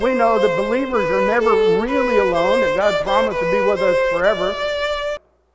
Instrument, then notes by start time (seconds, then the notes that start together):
violin
0.00 C5
0.93 B4
1.39 A4
1.87 B4
2.33 C5
2.80 D5
3.06 C5
3.30 B4
3.75 C5
4.23 D5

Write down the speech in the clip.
We know that believers are never really alone, that God promised to be with us forever.